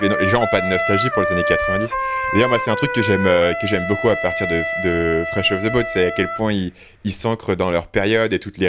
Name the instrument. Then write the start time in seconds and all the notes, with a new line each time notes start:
trumpet
0.00 D5
0.40 E5
1.11 D5
1.91 C5
2.67 B4
3.40 E5